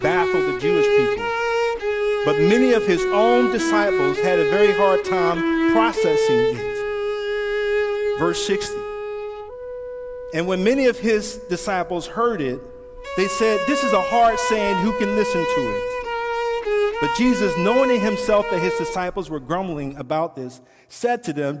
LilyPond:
\new Staff \with { instrumentName = "violin" } { \time 4/4 \tempo 4 = 101 fis'4 gis'4 ais'4 gis'4~ | gis'4 fis'4 e'8 fis'8 gis'4~ | gis'8 fis'8 e'4 a'4 gis'4~ | gis'1 |
b'1~ | b'2 cis''2 | b'8 ais'8 b'2 ais'4 | gis'8 ais'8 b'2 ais'4 | }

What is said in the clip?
baffled the Jewish people, but many of his own disciples had a very hard time processing it. Verse 60. And when many of his disciples heard it, they said, This is a hard saying, who can listen to it? But Jesus, knowing in himself that his disciples were grumbling about this, said to them,